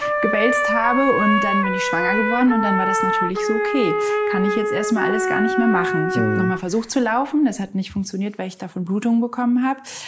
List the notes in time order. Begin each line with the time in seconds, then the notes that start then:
0.00 D5
0.82 C#5
1.63 B4
2.49 A4
3.34 G#4
4.96 F#4